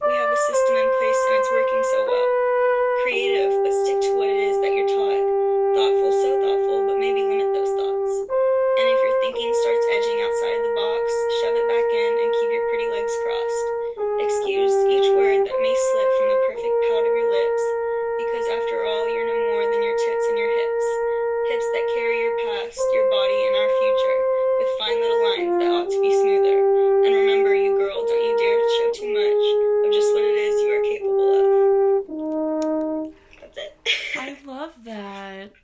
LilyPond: \new Staff \with { instrumentName = "horn" } { \time 4/4 \tempo 4 = 58 d''8 c''4. b'4 g'4~ | g'1 | c''4 ais'2.~ | ais'4. gis'8 g'4 c''4 |
ais'1~ | ais'2 c''2 | ais'8 f'8 g'2 ais'4 | gis'2 g'4 dis'4 | }